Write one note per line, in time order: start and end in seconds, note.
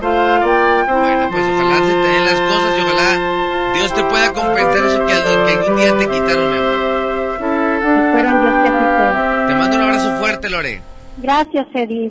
0.00 0.42 A3
0.00 0.88 F4
0.00 0.40 C5
0.00 0.46 F5
0.40 0.86 A#3
0.40 0.84 D5
0.40 1.30 G5
0.86 1.29 C4
0.86 1.31 E4
0.86 4.56 C5
1.29 3.46 F3
1.29 3.90 F4
1.29 3.89 A5
3.49 3.89 F4
3.89 4.33 E4
3.89 4.34 G4
3.89 4.33 G5
4.33 4.56 A3
4.33 4.56 A4
4.33 4.76 F5
4.56 4.76 B3
4.56 5.21 G4
4.56 4.98 D5
4.76 5.20 C4
4.76 5.23 E5
4.98 5.64 C5
5.21 5.65 F3
5.21 5.65 A4
5.21 6.06 D5
5.65 6.08 G3
5.65 7.38 G4
5.65 6.08 B4
6.06 7.38 C4
6.06 7.39 C5
6.06 7.80 E5
7.38 7.82 C#4
7.38 7.81 E4
7.38 8.27 A4
7.80 8.26 D4
7.80 9.10 D4
7.80 8.23 F#5
8.26 9.14 B3
8.26 10.44 G4
8.26 8.69 G5
8.71 9.13 F5
9.10 10.40 C4
9.10 10.45 C4
9.10 10.43 E5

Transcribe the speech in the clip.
Bueno, pues ojalá se te den las cosas y ojalá Dios te pueda compensar eso que, que algún día te quitaron, mi amor. Espero en Dios que así sea. Te mando un abrazo fuerte, Lore. Gracias, Eddie.